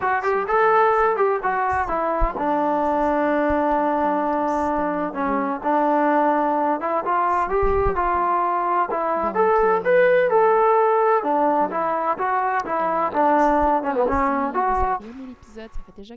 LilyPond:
\new Staff \with { instrumentName = "trombone" } { \time 4/4 \tempo 4 = 128 fis'8 g'8 a'4. g'8 fis'4 | e'4 d'2.~ | d'2. cis'4 | d'2~ d'8 e'8 f'4 |
g'4 f'2 e'4 | a'4 b'4 a'2 | d'4 e'4 fis'4 e'4 | d'4. cis'16 b16 cis'4 fis'4 | }